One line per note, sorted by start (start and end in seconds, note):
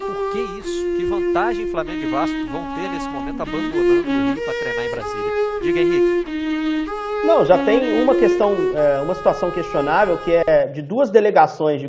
0.00 0.62 G4
0.64 1.86 F4
1.86 2.47 D#4
2.47 3.40 C#4
3.46 3.73 D#4
3.73 4.04 F4
4.04 4.35 C#4
4.36 4.99 A#4
5.00 5.61 G#4
5.61 6.23 F4
6.27 6.86 D#4
6.86 7.49 G#4
7.51 7.81 C#4
7.81 8.09 D#4
8.09 8.40 F4
8.44 8.75 F#4
8.77 10.61 G#4